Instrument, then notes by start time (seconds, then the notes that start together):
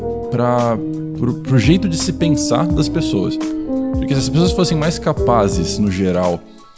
tuba
0.00 A#3
0.73 D#3
1.45 C4
2.19 D4
2.92 D#4
3.67 C4
4.37 A#3
5.17 G3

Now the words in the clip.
para pro, pro jeito de se pensar das pessoas. Porque se as pessoas fossem mais capazes, no geral,